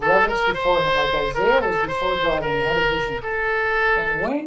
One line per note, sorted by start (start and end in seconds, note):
0.01 0.28 A4
0.28 0.54 A#4
0.54 1.34 C5
1.34 1.61 A#4
1.61 1.87 A4
1.87 2.41 C5
2.41 3.21 A#4
3.22 4.28 A4